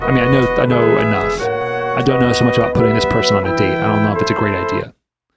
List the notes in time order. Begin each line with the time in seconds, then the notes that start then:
0.00 B3 F#4 B4 D#5
0.67 G#3 G#4 E5
1.37 A#3 F#4 C#5 F#5
2.08 B3 B4 D#5
2.73 G3 B3 E5
3.11 F#3
3.44 E3 E4 G5
4.13 A3 A4 C5